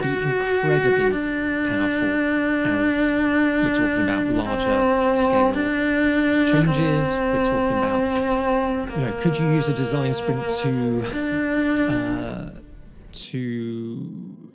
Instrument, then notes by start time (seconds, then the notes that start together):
cello
0.00 F#4
1.11 D4
4.44 C4
5.54 D4
6.66 C4
8.88 A#3
11.12 D4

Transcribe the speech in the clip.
be incredibly powerful as we're talking about larger scale changes. We're talking about, you know, could you use a design sprint to uh, to